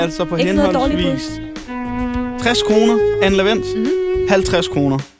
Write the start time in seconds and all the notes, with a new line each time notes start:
0.00 D#4
1.66 B3
2.48 G#4
3.28 F#4